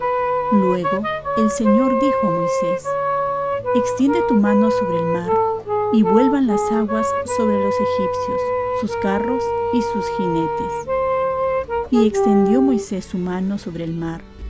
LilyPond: \new Staff \with { instrumentName = "saxophone" } { \time 4/4 \tempo 4 = 149 b'2 cis''8 dis''8 cis''4 | c''2. cis''4~ | cis''4 b'4 ais'4 b'4~ | b'4 a'4 gis'4 a'4 |
gis'4 cis''4 b'2~ | b'2 ais'2~ | ais'2. c''4~ | c''4 ais'8 gis'8 g'2 | }